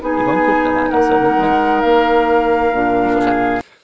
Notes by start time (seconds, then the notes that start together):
0.00 B3 D#4 G#4 G#5
0.89 A#3 A#4 F#5
1.37 G#3
1.80 A#3 F5
2.72 A#2 D4
3.18 G#4